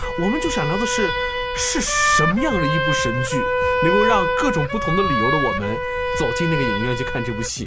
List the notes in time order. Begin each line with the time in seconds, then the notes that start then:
0.02 B4
1.85 D5
2.36 C5
3.30 B4
4.68 C#5
5.61 B4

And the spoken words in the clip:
我们就想聊的是，是什么样的一部神剧，能够让各种不同的理由的我们走进那个影院去看这部戏？